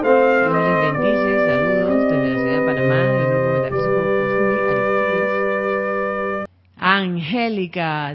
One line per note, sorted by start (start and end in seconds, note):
0.00 0.94 A3
0.00 0.96 C4
0.00 0.92 C5
0.00 0.49 F5
0.52 0.92 D#5
0.92 1.87 B3
0.92 6.46 G4
0.92 1.84 D5
0.92 2.32 D5
1.87 2.76 C4
1.87 3.70 D#5
2.33 2.77 B4
2.76 3.69 C3
2.76 3.69 C5
3.70 6.46 G3
3.70 6.46 B4
3.70 6.46 D5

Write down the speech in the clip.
Dios les bendice. Saludos desde la ciudad de Panamá, del grupo metafísico Kuzumi, Aristides. Angélica